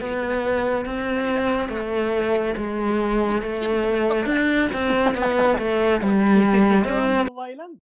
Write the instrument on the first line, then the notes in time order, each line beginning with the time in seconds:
cello
0.00 B3
0.85 C4
1.69 A3
2.56 G#3
3.42 A3
4.25 D4
4.73 C4
5.14 B3
5.58 A3
6.01 G3
6.84 C4